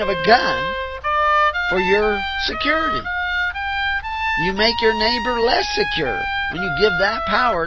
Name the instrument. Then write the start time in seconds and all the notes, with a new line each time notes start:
oboe
0.00 C5
1.03 D5
1.53 F5
1.76 A5
2.01 G5
2.52 D#5
3.04 F5
3.54 G5
4.02 A5
4.55 A#5
5.56 G#5
6.04 G5
6.55 F5
7.06 E5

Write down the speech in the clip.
of a gun for your security. You make your neighbor less secure when you give that power